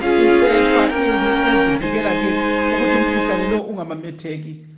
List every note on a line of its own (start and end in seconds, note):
0.00 0.45 C#4
0.00 0.47 F4
0.00 0.89 G#4
0.00 0.88 F5
0.47 0.90 C4
0.47 0.92 D#4
0.88 1.80 A#3
0.88 1.80 C#4
0.88 1.79 A#4
0.88 1.78 G5
1.79 3.59 G#3
1.79 3.59 D#4
1.79 3.58 C5
1.79 3.59 G#5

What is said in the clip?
isepa ini ezivikela-ke ukuthi umkhuhlane lo ungamametheki